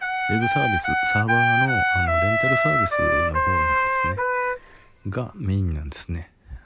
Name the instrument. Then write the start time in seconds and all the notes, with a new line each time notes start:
trumpet
0.00 F#5
0.41 G5
0.83 F#5
1.27 G5
1.67 F#5
2.07 E5
2.90 D5
3.34 C5
4.17 B4